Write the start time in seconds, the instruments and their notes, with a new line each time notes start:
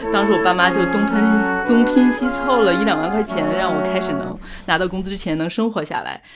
0.00 bassoon A3, clarinet E4, oboe A4, flute C#5
0.55 bassoon F3, clarinet C#4, oboe G#4
1.09 bassoon F#3, oboe F#4, flute A4
1.62 bassoon B2, clarinet D4, flute B4
1.94 oboe G#4
2.15 bassoon C#3, clarinet C#4, flute G#4
2.21 oboe F4
2.97 clarinet B3
3.25 bassoon F#3, clarinet A3, oboe C#4, flute F#4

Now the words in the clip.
当时我爸妈就东拼东拼西凑了一两万块钱，让我开始能拿到工资之前能生活下来。